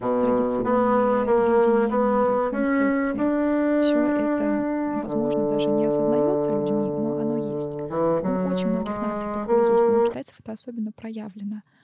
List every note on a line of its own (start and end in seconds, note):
0.00 0.63 B2
0.64 1.26 B3
1.26 1.89 A#3
1.89 2.51 B3
2.51 3.14 C#4
3.16 5.06 D4
5.06 7.89 D3
7.89 8.21 E3
8.22 8.84 F#3
8.84 9.47 G#3
9.47 10.10 A#3